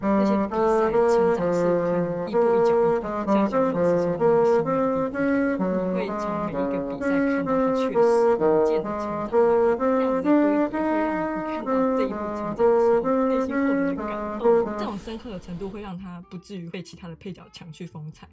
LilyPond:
\new Staff \with { instrumentName = "bassoon" } { \time 4/4 \tempo 4 = 129 g4 a4 ais4 f4~ | f4 ais4. gis8 g8 c'8 | f4 ais4 c'4 cis'4 | fis4 gis4 cis4 cis'4 |
c'4 ais4 dis4 gis4 | ais4 c'4 d'4 dis'4~ | dis'4 c'4 gis4 ais4 | c'4 cis'4 gis4 ais8 gis8 | }